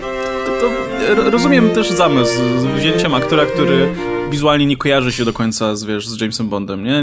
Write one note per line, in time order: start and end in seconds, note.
0.00 0.66 C4
0.00 0.88 G4
0.00 1.31 C5
0.00 0.89 E5
0.67 0.85 A#3
0.85 1.07 A3
0.85 1.32 C4
0.85 1.55 F5
1.10 1.32 G3
1.31 1.76 F3
1.31 2.64 F4
1.31 1.53 A#4
1.55 1.77 A4
1.55 1.78 D#5
1.76 2.19 A#3
1.76 2.85 A#4
1.76 2.63 D5
2.22 2.63 A#2
2.63 2.85 G3
2.63 2.86 D#4
2.63 3.07 D#5
2.85 3.07 F3
2.85 3.08 F4
2.85 3.07 A4
3.07 3.51 D#3
3.07 3.52 G4
3.07 3.71 A#4
3.07 3.29 D5
3.29 3.95 C5
3.53 3.96 F3
3.53 3.83 F4
3.71 3.93 A4
3.83 3.94 D#4
3.95 4.41 A#2
3.95 4.39 D4
3.95 4.39 F4
3.95 4.39 A#4